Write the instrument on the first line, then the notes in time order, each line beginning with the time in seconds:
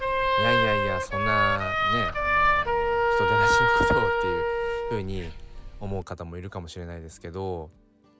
oboe
0.00 C5
1.11 C#5
1.59 D#5
2.14 D5
2.65 A#4